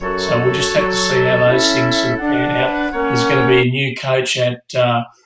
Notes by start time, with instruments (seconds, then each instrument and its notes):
0.00 bassoon F#2, clarinet F#4, oboe A4, flute C#5
0.74 bassoon F#3
1.45 bassoon C#4, clarinet E4, flute E5
2.16 bassoon D4, flute F#5
2.24 clarinet D4
2.55 oboe B4
2.91 bassoon A#3, clarinet C#4, oboe C#5